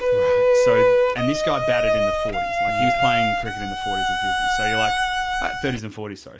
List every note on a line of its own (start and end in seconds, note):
0.00 1.15 B4
1.16 2.32 D#5
2.32 3.45 F5
3.45 5.75 F#5